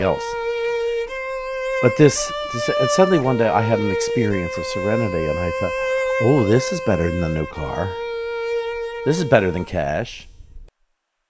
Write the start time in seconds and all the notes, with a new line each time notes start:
0.00 A#4
1.08 C5
2.15 D5
3.24 A#4
4.31 C5
7.53 A#4